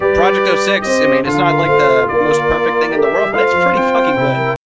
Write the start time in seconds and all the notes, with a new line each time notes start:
0.00 G3 G4 B4 D5
0.81 C4 C5 D#5
1.25 D3 F4 A4 F5
1.49 A#4
1.64 A3 C5
2.07 A#3 A#4 D5
2.90 A3 G4
3.02 E5
3.12 G3
3.33 A3 F4 C5 F5
3.52 F3
3.76 C4 G5
4.16 C3 E4
4.36 A#4